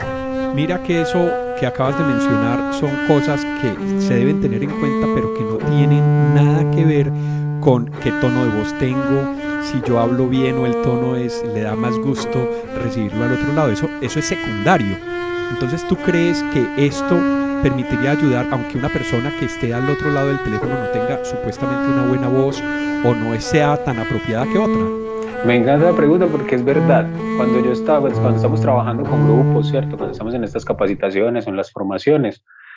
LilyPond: \new Staff \with { instrumentName = "double bass" } { \time 4/4 \tempo 4 = 64 c'4 b4 cis'4 d'4 | g4 a4 d2~ | d8 d'4 cis'8 d'8 c'8 ais4~ | ais8 a8 ais8 c'8 d'4 e'4 |
f'4 d'4 cis'4 d'4 | e'4 fis'4 b4 cis'4 | d'4 b8 e'8 a4 b8 a8 | gis8 e8 a4 a,4 d4 | }